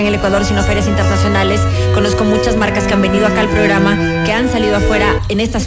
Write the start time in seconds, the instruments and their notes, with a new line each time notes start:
0.00 cello A#3, viola C#4, violin C#5 F#5
0.86 violin E5
1.71 cello B3, viola F#4, violin B4 D#5
2.57 cello G3, viola B3, violin E5
3.05 cello F#3
3.47 cello E3, viola E4, violin G5
4.34 cello B3, viola D#4, violin F#5
4.79 violin A4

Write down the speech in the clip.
en el Ecuador, sino ferias internacionales. Conozco muchas marcas que han venido acá al programa, que han salido afuera en estas